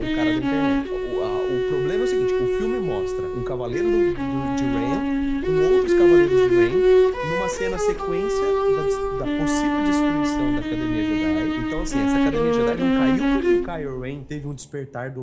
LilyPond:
\new Staff \with { instrumentName = "viola" } { \time 4/4 \tempo 4 = 141 dis'4 cis'4 fis'2~ | fis'1~ | fis'8. f'4 cis'2~ cis'16~ | cis'8. fis'4 f'4 fis'8 f'8 fis'16~ |
fis'8. b'4 ais'8 gis'8 g'4~ g'16~ | g'4.~ g'16 d'2~ d'16~ | d'4 dis'2. | cis'4 ais4 c'4 cis'8 f'8 | }